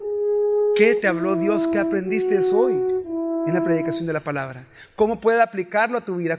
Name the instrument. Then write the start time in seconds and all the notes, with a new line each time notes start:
horn
0.00 G#4
1.04 E4
2.03 F#4
3.04 E4